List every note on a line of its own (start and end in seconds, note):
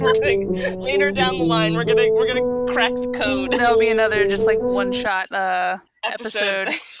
0.00 0.23 A3
0.23 0.46 G3
0.47 0.91 F#3
0.91 1.13 G3
1.18 1.37 F#3
1.37 1.83 E3
1.85 2.30 A3
2.32 3.23 B3
3.24 3.45 C4
3.45 3.67 B3
3.67 4.13 A3
4.14 4.37 G3
4.37 4.59 A3
4.59 5.05 B3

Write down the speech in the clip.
we're gonna later down the line, we're gonna we're gonna crack the code. That'll be another just like one shot uh episode.